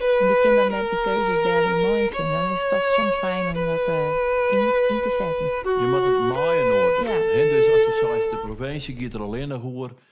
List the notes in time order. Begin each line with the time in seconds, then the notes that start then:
0.00 B4
0.70 A#4
2.12 C#5
3.54 B4
5.64 F#4
6.34 B4
7.07 A4